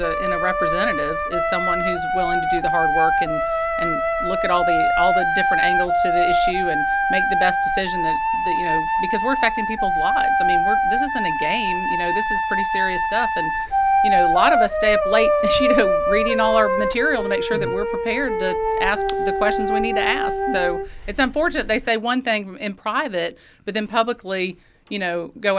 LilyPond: \new Staff \with { instrumentName = "flute" } { \time 4/4 \tempo 4 = 92 d''2 e''4 fis''4 | g''4 e''2 f''4 | g''4 f''4 g''2 | a''2. g''4~ |
g''4 a''2.~ | a''4 g''4 f''8 dis''8 d''4~ | d''4 c''4 ais'2 | a'4 g'2. | }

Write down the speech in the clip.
a in a representative is someone who's willing to do the hard work and and look at all the all the different angles to the issue and make the best decision that, that you know because we're affecting people's lives. I mean, we're this isn't a game. You know, this is pretty serious stuff and you know, a lot of us stay up late, you know, reading all our material to make sure that mm-hmm. we're prepared to ask the questions we need to ask. So it's unfortunate they say one thing in private, but then publicly, you know, go